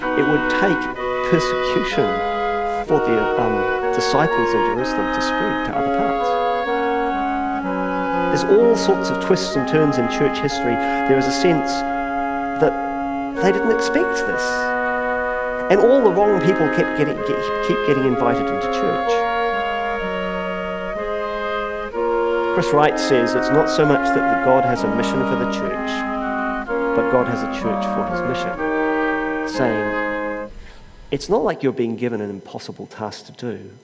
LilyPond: <<
  \new Staff \with { instrumentName = "flute" } { \time 4/4 \tempo 4 = 63 b'4 dis''4 f''4 fis''4~ | fis''8 ais''8 gis''4 f''4 fis''4 | gis''4 dis''2 f''4~ | f''2 cis''4 dis''4~ |
dis''2. f''4~ | f''4 dis''2 cis''4 | dis''4 f''4 dis''2 | cis''2. c''4 | }
  \new Staff \with { instrumentName = "oboe" } { \time 4/4 fis'4 b'2 ais'8 b'8 | cis''4 dis''4 cis''2 | b'4 ais'4 gis'2~ | gis'2 fis'2~ |
fis'4 gis'4 c''4 cis''4~ | cis''2 c''4 ais'4 | gis'8 fis'8 f'4 ais'4 gis'8 fis'8 | f'4 dis'8 f'8 g'4 gis'4 | }
  \new Staff \with { instrumentName = "clarinet" } { \time 4/4 dis'4 fis'4 gis'4 fis'4~ | fis'8 f'8 dis'4 gis'4 cis'4~ | cis'2 c'4 cis'4~ | cis'2. b4~ |
b8 cis'8 dis'4 gis'2 | ais'2 gis'4 f'4 | dis'4 cis'2 c'4 | cis'8 c'8 ais4 dis'2 | }
  \new Staff \with { instrumentName = "bassoon" } { \time 4/4 b,4 b4 gis4 dis4 | ais4 c'4 cis'8 b8 ais8 gis8 | fis8 f8 fis4 gis4 cis4~ | cis2 ais4 b4~ |
b4 c'4 gis4 cis'8 c'8 | ais8 gis8 fis4 gis4 ais4 | c'4 cis'4 g4 gis4 | ais8 gis8 g8 f8 dis4 gis4 | }
>>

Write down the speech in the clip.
it would take persecution for the um, disciples in Jerusalem to spread to other parts? There's all sorts of twists and turns in church history. There is a sense that they didn't expect this. And all the wrong people kept getting, keep getting invited into church. Chris Wright says it's not so much that the God has a mission for the church, but God has a church for his mission, saying, it's not like you're being given an impossible task to do.